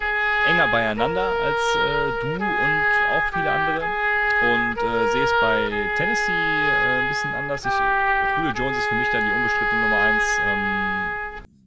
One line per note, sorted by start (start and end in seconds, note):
0.00 0.94 G#4
0.96 2.39 A#4
2.39 3.32 G#4
3.32 3.79 G4
3.81 4.76 G#4
4.76 5.70 A#4
5.70 7.61 G#4
7.63 8.54 G4
8.54 11.40 G#4